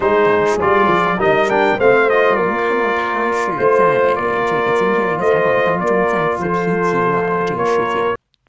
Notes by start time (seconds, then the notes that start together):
0.00 G#3 D#4 G#4 C5
0.60 G3 F4 D5
0.87 F3
1.17 G3 D#4 A#4 D#5
1.49 D4 G5
1.77 A3 C4 C5 F5
2.09 F4 D#5
2.36 A#3 A#4 D5
3.56 A3 C5
4.14 A#3 A#4 D5
5.19 A3 C5 D#5
5.79 A#3 A#4 D5
6.37 F3 A4 C5
7.55 A#3 A#4 C#5